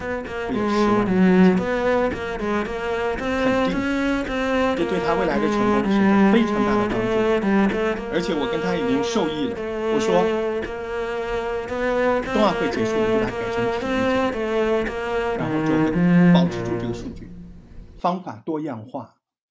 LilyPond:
\new Staff \with { instrumentName = "cello" } { \time 4/4 \tempo 4 = 113 b8 ais8 gis4 fis4 b4 | ais8 gis8 ais4 c'4 cis'4 | c'4 ais4 gis4 g4 | gis4 a4 g8 a8 ais4~ |
ais2 a2 | ais2 b4 c'8 ais8 | a4 ais4 c'4 a4 | ais4 dis4 f4 ais,4 | }